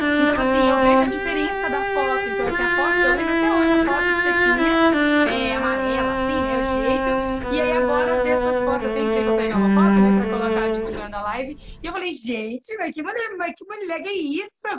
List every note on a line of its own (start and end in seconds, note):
0.00 0.35 D4
0.36 1.06 C4
1.06 2.47 G4
2.49 3.16 F4
3.16 3.87 E4
3.88 4.58 F4
4.58 4.93 E4
4.93 5.28 D4
5.30 7.41 C4
7.43 8.79 B3
8.79 9.50 A3
9.53 10.22 G3
10.22 10.93 A3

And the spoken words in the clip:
Então, assim, eu vejo a diferença da foto. Então, assim, a foto, eu lembro até hoje a foto que você tinha é, amarela, assim, né? O jeito. E aí agora ver as suas fotos. Eu até entrei pra pegar uma foto, né? Pra colocar divulgando a live. E eu falei, gente, mas que mulher, mas que mulher que é isso?